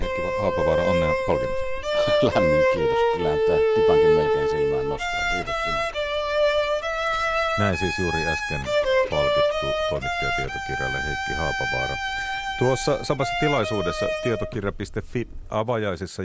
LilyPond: \new Staff \with { instrumentName = "violin" } { \time 4/4 \tempo 4 = 132 c''1 | d''4 c''4 ais'4 a'4~ | a'2. f''4 | e''4 d''2 e''4~ |
e''4 gis''2 d''8 c''8 | d''4 dis''4 f''4 g''4~ | g''1~ | g''4 f''4 dis''2 | }